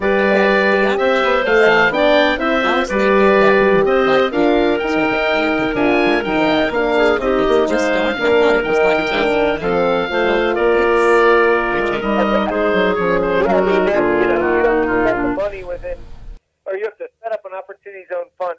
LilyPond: <<
  \new Staff \with { instrumentName = "oboe" } { \time 4/4 \tempo 4 = 125 d''2 e''4 f''4 | g''4 e''4 d''2 | dis''4 f''4 g''2 | gis''4 g''4 f''4 dis''4 |
f''2 g''2 | f''2 d''2~ | d''4 dis''4 c''4 cis''8 c''8 | ais'4 gis'4 fis'4 f'4 | }
  \new Staff \with { instrumentName = "clarinet" } { \time 4/4 b'2 c''2 | d''4 c''4 b'2 | c''4 ais'2.~ | ais'2~ ais'8 gis'8 g'4 |
c''4 ais'2. | a'4 c''4 ais'2~ | ais'2 gis'2 | fis'4 f'4. dis'4 d'8 | }
  \new Staff \with { instrumentName = "horn" } { \time 4/4 g'2. a'4 | d'4 e'8 f'8 g'2~ | g'4 f'4 dis'2 | f'4 dis'4 d'4 dis'4~ |
dis'4 d'4 dis'4 d'4 | c'4 f'2.~ | f'4 dis'2 cis'4~ | cis'8 dis'8 ais2. | }
  \new Staff \with { instrumentName = "bassoon" } { \time 4/4 g2 c'8 b8 a4 | b4 c'4 g2 | c'4 d'4 dis'2 | d'4 dis'4 ais4 c'8 ais8 |
gis4 ais4 dis2 | f4 a4 ais2~ | ais8 gis8 g4 gis8 fis8 f4 | fis4 d4 dis4 ais,4 | }
>>